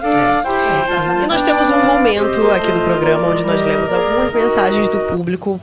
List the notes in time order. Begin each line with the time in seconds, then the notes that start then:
0.00 D4 A4 D5 F5
0.43 E4 G4 C5 G5
0.85 F4 A5
1.28 B3 D4 D5 G5
1.69 F5
2.14 C4 G4 C5 D#5
2.40 A#3
2.56 A3 F4
3.01 A#3 A#4 D5
3.24 G#3
3.42 G3 G4 D#5
3.87 A#3 G#4 D5
4.30 D#3 F#4 D#5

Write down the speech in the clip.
É. É, exatamente. E nós temos um momento aqui do programa onde nós lemos algumas mensagens do público